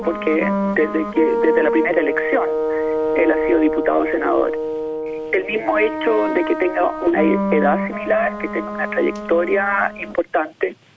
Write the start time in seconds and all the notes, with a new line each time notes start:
0.00 G#3
0.39 G3
0.76 G#3
1.13 A#3
1.87 D#3
5.64 D#4
7.15 G3
7.89 G#3